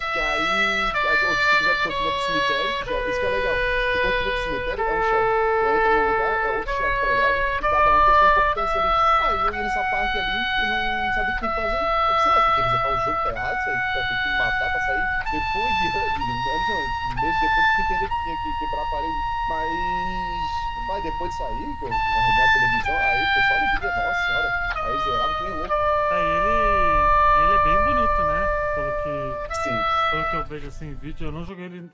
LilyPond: \new Staff \with { instrumentName = "oboe" } { \time 4/4 \tempo 4 = 63 e''4 d''4 cis''4 b'4~ | b'4 a'2 cis''4 | d''4 e''4 fis''2 | e''2 fis''2 |
a''4 ais''4 a''4 ais''4~ | ais''2. a''4 | g''4 f''4 dis''4 d''4~ | d''2. e''4 | }